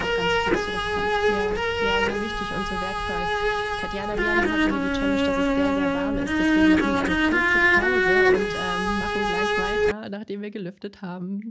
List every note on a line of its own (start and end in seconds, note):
0.00 0.51 A#4
0.54 1.56 G#4
1.56 2.08 A#4
2.09 4.18 G#4
4.18 4.44 F4
4.45 4.70 D#4
4.70 6.26 C#4
6.26 6.78 D#4
6.80 7.06 C#4
7.06 7.31 D#4
7.31 7.81 F4
7.81 8.33 F#4
8.34 9.91 G#4